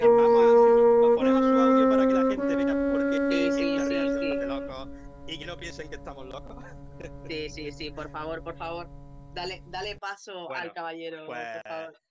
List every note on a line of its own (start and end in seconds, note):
0.00 1.18 A#3
1.18 2.35 C4
2.36 4.69 C#4
4.69 9.98 C#3